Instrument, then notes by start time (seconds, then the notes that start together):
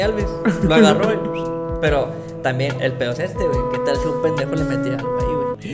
bassoon
0.00 E3
3.33 B3
4.42 C#4
5.00 B3